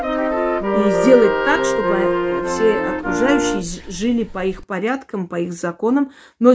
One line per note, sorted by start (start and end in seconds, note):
0.00 0.60 C4
0.00 0.32 D#4
0.00 0.17 D#5
0.00 0.62 D#5
0.17 0.29 G4
0.29 0.62 F4
0.29 0.59 A4
0.60 0.90 G3
0.60 1.81 G4
0.60 2.43 A#4
0.60 1.22 D5
0.91 1.19 F3
1.19 1.49 D#3
1.19 3.02 C5
1.51 1.81 C3
1.81 2.42 F3
1.81 2.71 F4
2.42 3.02 F2
2.42 3.02 A4
2.72 3.02 D#4
3.02 3.64 A#2
3.02 3.62 D4
3.02 3.62 F4
3.02 3.62 A#4